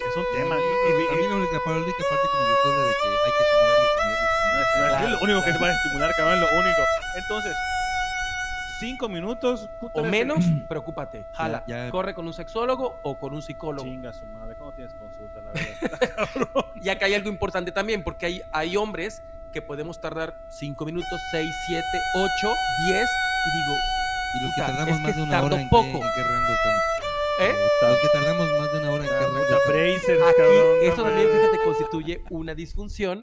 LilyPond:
\new Staff \with { instrumentName = "violin" } { \time 4/4 \tempo 4 = 60 b'2 cis''4 d''4 | e''4 fis''4 e''4 fis''4~ | fis''4 e''2.~ | e''1~ |
e''1~ | e''4 fis''2.~ | fis''2 e''4 d''4~ | d''4 cis''4 b'4 a'4 | }